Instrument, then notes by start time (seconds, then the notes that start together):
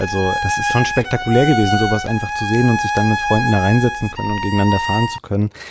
violin
0.00 G#5
1.04 F#5
2.06 G#5
4.15 A#5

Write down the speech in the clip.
Also das ist schon spektakulär gewesen, sowas einfach zu sehen und sich dann mit Freunden da reinsetzen können und gegeneinander fahren zu können.